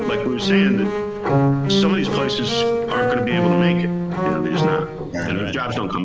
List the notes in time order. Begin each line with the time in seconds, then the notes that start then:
0.00 G#3
0.43 G3
0.83 G#3
1.28 C#3
1.65 G3
2.10 G#3
2.48 A#3
2.91 B3
3.30 F3
4.15 F#3
4.57 D#3